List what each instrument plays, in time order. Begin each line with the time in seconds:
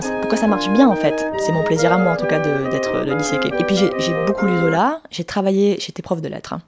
0.00 tuba C4, trombone D#4, horn G#4, trumpet G#5
0.46 tuba D4, trombone F4, horn A#4
0.88 tuba D#4, trombone D#4, trumpet G5
1.09 trumpet G#5
1.32 tuba G3, horn D#5, trumpet A#5
1.56 tuba G#3
1.74 tuba A#3, trombone A#4, horn D5, trumpet F5
1.98 trombone G#4
2.17 tuba B3, trombone G4, trumpet G5
2.61 tuba C4, horn C5, trumpet D#5
2.86 tuba D#4
3.06 tuba D4, trombone G#4, horn B4, trumpet F5
3.27 tuba C4, horn C5
3.48 tuba B3, trombone G4, horn D5, trumpet G5
3.75 trumpet F5
3.90 tuba C4, horn C5, trumpet D#5
4.14 tuba A#3
4.35 tuba G#3, trombone C4, trumpet F5
4.57 tuba G3, horn A#4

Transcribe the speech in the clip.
pourquoi ça marche bien en fait. C'est mon plaisir à moi en tout cas d'être disséqué. Et puis j'ai, beaucoup lu Zola, j'ai travaillé, j'étais prof de lettres, hein.